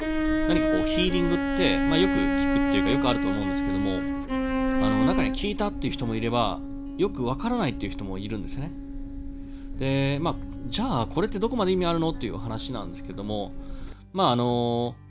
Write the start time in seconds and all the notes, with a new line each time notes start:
0.00 D#4
1.08 C#4
4.27 C4
5.33 C#4